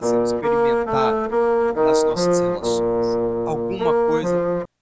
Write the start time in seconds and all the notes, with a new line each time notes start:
0.01 A#2
0.42 A#3
0.85 A3
1.30 A#3
1.74 D#3
2.14 F3
2.61 A#2
3.78 A#3
4.21 F3